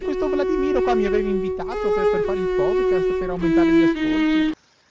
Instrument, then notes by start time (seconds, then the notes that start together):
viola
0.01 F#4
1.71 G#4
2.24 F#4
3.41 E4
3.95 D#4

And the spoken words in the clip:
Questo Vladimiro qua mi aveva invitato per, per fare il podcast, per aumentare gli ascolti.